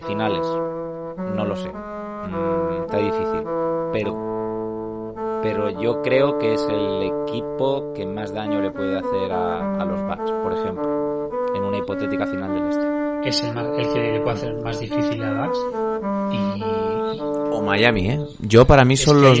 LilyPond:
\new Staff \with { instrumentName = "bassoon" } { \time 4/4 \tempo 4 = 105 e2 fis4 gis4 | e4 a4 e4 a,4~ | a,4 a4 d2~ | d2~ d8. d'8 cis'8 b16~ |
b16 a8 g4 a4 d4 b16~ | b8. cis'4 d'2 d16~ | d2 d'8 cis'8 b8 a8 | g4 a4 d2 | }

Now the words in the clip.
finales, no lo sé. Mm, está difícil. Pero pero yo creo que es el equipo que más daño le puede hacer a, a los Bucks, por ejemplo, en una hipotética final del Este. Es el, más- el que le puede hacer más difícil a Bucks. Y, y- O Miami, ¿eh? Yo para mí son los